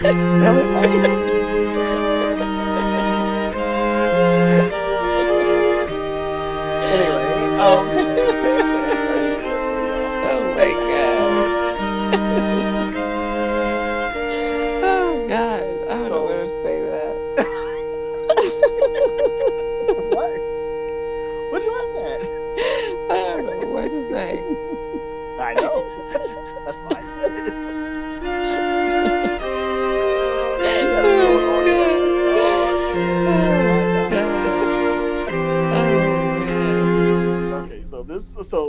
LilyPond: <<
  \new Staff \with { instrumentName = "violin" } { \time 4/4 \tempo 4 = 51 c''4. d''8 dis''4 f''4 | d''4 dis''2 ais'4 | c''4 d''4 dis''4 f''4~ | f''4 g''2.~ |
g''1~ | g''1 | f''4 dis''4 f''8 dis''8 d''4 | c''4 ais'4 c''4 gis'4 | }
  \new Staff \with { instrumentName = "violin" } { \time 4/4 gis'2 ais'4 c''4 | ais'8 gis'8 g'2. | a'4 ais'2 c''4 | ais'1~ |
ais'1~ | ais'1~ | ais'4 c''2~ c''8 ais'8~ | ais'8 a'8 f'4 g'4 f'4 | }
  \new Staff \with { instrumentName = "viola" } { \time 4/4 f'4 dis'2~ dis'8 gis'8 | g'16 f'8. dis'2.~ | dis'4 f'4 dis'2 | d'4 dis'2.~ |
dis'1~ | dis'1 | f'4 g'4 f'2~ | f'4 d'4 c'2 | }
  \new Staff \with { instrumentName = "cello" } { \time 4/4 f8 g8 gis4 g4 gis8 f8 | ais4 dis2 dis'8 d'8 | c'4 ais8 gis16 ais16 g4 gis4 | ais4 dis2.~ |
dis1~ | dis2. dis'4 | d'4 c'8 ais8 a4 ais4 | f4 ais4 e4 f4 | }
>>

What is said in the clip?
Ellie Mae. anyway, um, I just did it throw you off. oh my god. oh god. I don't know So- where to say to that. what? What'd you laugh at? I don't know what to say. I know. That's why I said it. You got to snort on air. On air. Oh, oh my god. God. Oh man. Okay, so this, so,